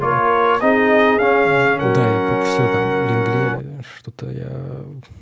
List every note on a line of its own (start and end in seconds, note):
0.00 0.61 A#3
0.00 0.60 F4
0.00 0.62 A#4
0.00 0.60 C#5
0.60 1.18 C4
0.60 1.20 D#4
0.60 1.78 G#4
0.60 1.18 D#5
1.18 1.78 C#4
1.18 3.60 C#4
1.18 1.78 F5
1.78 3.60 F#3
1.78 3.58 A#4
1.78 3.59 F#5